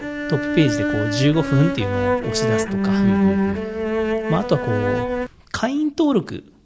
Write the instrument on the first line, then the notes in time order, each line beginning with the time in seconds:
cello
0.00 D4
1.34 C#4
1.78 B3
2.22 A3
2.67 G3
3.54 A3
4.40 B3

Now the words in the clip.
トップページでこう15分っていうのを押し出すとか、うんうんうん まああとはこう、会員登録